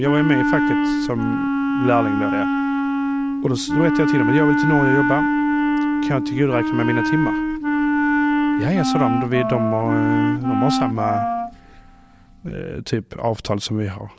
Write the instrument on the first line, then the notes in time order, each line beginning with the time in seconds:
clarinet
0.00 D4
1.13 C#4
3.65 D4
6.46 D#4
7.59 D4
8.71 C4
9.28 A3
9.83 D4
10.38 C4
10.93 A#3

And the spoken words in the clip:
Jag var ju med i facket som lärling då. Ja. Och då berättade jag till dem att jag vill till Norge och jobba. Kan jag tillgodoräkna mig mina timmar? Ja, jag sa de. De, de, har, de har samma eh, typ avtal som vi har.